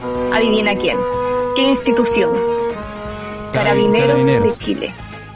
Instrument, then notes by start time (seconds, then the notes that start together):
bassoon
0.00 B2
0.90 B3
1.84 A#3
2.73 G#3
3.64 A#3